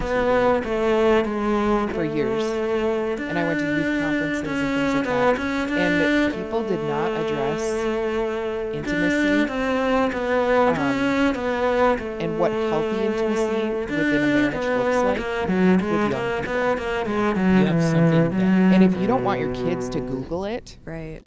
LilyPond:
\new Staff \with { instrumentName = "cello" } { \time 4/4 \tempo 4 = 95 b4 a4 gis4 a4~ | a4 d'2 cis'4 | b8 cis'8 d'4 a2~ | a2 d'4 c'4 |
b4 cis'4 b4 a4~ | a2 d'4 b4 | ais8 fis8 gis8 ais8 b8 ais8 gis8 fis8 | e4 fis4 b,2 | }